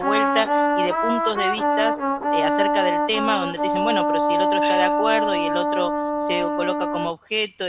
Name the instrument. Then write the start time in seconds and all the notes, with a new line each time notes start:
trombone
0.01 C#4
0.45 D4
0.89 E4
1.35 F#4
1.57 D4
1.98 C#4
2.22 D4
3.11 C#4
3.55 D4